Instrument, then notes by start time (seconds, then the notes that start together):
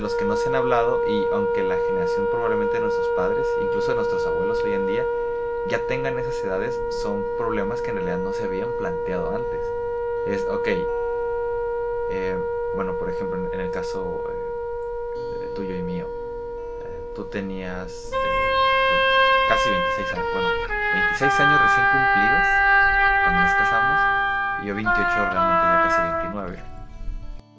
oboe
0.00 A#4
18.11 C5
20.15 A#4
20.68 G#4
21.19 G4
24.84 F4
25.34 E4